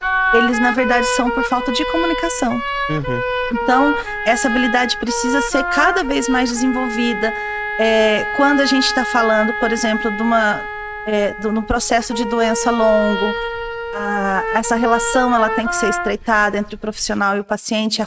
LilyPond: \new Staff \with { instrumentName = "oboe" } { \time 4/4 \tempo 4 = 119 fis'4 gis'8 b'4 ais'8 b'4~ | b'4 cis''4 b'4 ais'4 | gis'2 ais'4 f'4 | ais'4 gis'2.~ |
gis'1~ | gis'1 | ais'1~ | ais'8 a'8 ais'4. a'8 f'4 | }